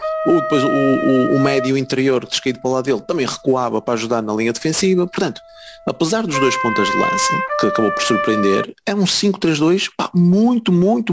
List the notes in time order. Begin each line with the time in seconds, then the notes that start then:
0.00 D#5
1.71 E5
6.32 C5
7.48 D5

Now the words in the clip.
Ou depois o, o, o médio interior descaído para o lado dele também recuava para ajudar na linha defensiva. Portanto, apesar dos dois pontas de lança, que acabou por surpreender, é um 5-3-2 muito, muito,